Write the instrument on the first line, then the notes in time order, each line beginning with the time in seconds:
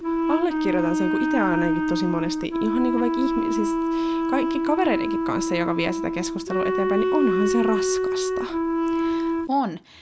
clarinet
0.00 E4
0.46 D#4
2.47 E4
6.46 F#4
8.48 E4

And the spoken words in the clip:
allekirjoitan sen, kun itse ainakin tosi monesti, ihan niin kuin vaikka ihmi, siis kaikki kavereidenkin kanssa, joka vie sitä keskustelua eteenpäin, niin onhan se raskasta. On.